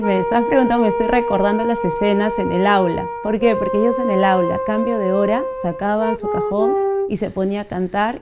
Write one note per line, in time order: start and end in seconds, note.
0.00 3.39 A#4
3.39 5.97 C5
5.97 6.17 A#4
6.18 6.54 G#4
6.54 7.14 G4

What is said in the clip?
me estás preguntando, me estoy recordando las escenas en el aula. ¿Por qué? Porque ellos en el aula, cambio de hora, sacaban su cajón y se ponía a cantar